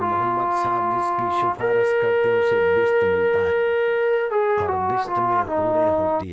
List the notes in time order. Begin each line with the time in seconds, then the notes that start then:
0.00 F4
1.59 A#4
4.30 G#4
4.67 F#4
5.06 F4
5.46 D#4